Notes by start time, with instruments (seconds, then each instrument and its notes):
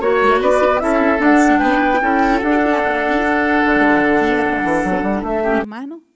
0.00 bassoon A#3, clarinet F#4, oboe C#5, flute C#5
0.40 bassoon B3, oboe B4, flute D5
0.78 bassoon C#4, clarinet E4, oboe A4, flute E5
1.18 clarinet D4, bassoon D4, flute F#5
1.59 bassoon B3, oboe B4, flute G5
2.01 bassoon C#4, clarinet E4, oboe A4
2.42 clarinet D4, bassoon D4, flute F#5
3.64 bassoon D3
4.63 bassoon E3
4.84 bassoon F#3
5.03 bassoon G3
5.22 bassoon A3, flute E5
5.43 clarinet C#4, oboe G4